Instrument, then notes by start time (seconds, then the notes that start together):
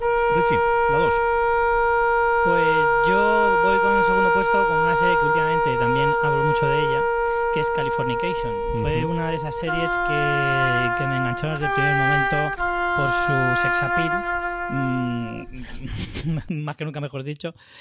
oboe
0.00 A#4
9.65 F4
11.60 G4
12.57 F4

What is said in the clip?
Richie, la 2. Pues yo voy con el segundo puesto con una serie que últimamente también hablo mucho de ella, que es Californication. Fue una de esas series que, que me enganchó desde el primer momento por su sex appeal. Mm, más que nunca mejor dicho,